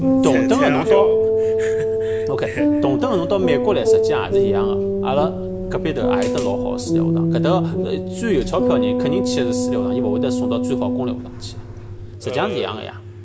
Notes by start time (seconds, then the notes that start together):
0.00 C4
0.83 A3
2.56 D4
2.97 C#4
3.41 B3
3.83 A3
4.30 G3
5.17 F#3
6.00 B3
6.86 E3
7.72 F#3
8.57 B3